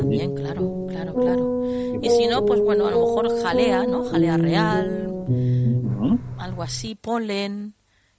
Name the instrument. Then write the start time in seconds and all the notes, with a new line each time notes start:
tuba
0.00 C#3
0.57 F#3
1.14 B3
2.05 A#3
2.35 G#3
2.91 A#3
3.51 B3
4.11 E3
4.70 F#3
5.27 B2